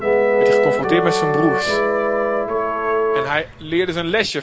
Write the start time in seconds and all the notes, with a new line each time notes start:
0.00 G#3 B3 G#4 E5
0.81 F#3 F#4 A4 D5
1.65 G#3 E4 B4
2.47 A3 A4 C#5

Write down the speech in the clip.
werd hij geconfronteerd met zijn broers. En hij leerde zijn lesje.